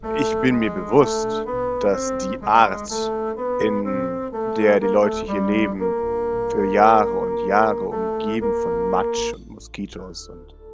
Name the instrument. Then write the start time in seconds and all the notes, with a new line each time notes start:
bassoon
0.02 A3
0.49 G#3
0.97 A3
1.45 B3
1.90 C4
2.41 G#3
2.88 A3
3.35 B3
3.83 C4
4.31 A3
4.80 A#3
5.00 A3
5.27 G3
5.79 A#3
7.89 A3
8.40 A#3